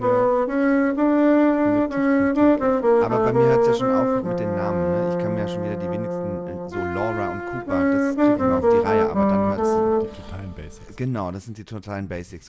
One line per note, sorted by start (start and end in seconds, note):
0.00 0.46 B3
0.46 0.94 C#4
0.96 1.89 D4
1.89 2.35 C#4
2.35 2.58 D4
2.59 2.81 C4
2.81 3.05 A#3
3.08 3.32 A3
3.32 3.78 A#3
3.78 4.22 C4
4.22 6.70 F3
6.70 7.64 F4
7.66 8.13 C#4
8.16 8.38 D4
8.38 8.61 C4
8.61 8.83 A#3
8.83 9.07 A3
9.13 9.55 G3
9.55 10.03 A3